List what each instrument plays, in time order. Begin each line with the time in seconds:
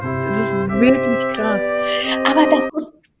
0.00 tuba C3, trombone E4, horn G4, trumpet C5
0.68 tuba C4, trombone G4, horn C5, trumpet E5
1.35 tuba B3, trumpet D5, horn D5
2.03 tuba C4, horn C5, trumpet D#5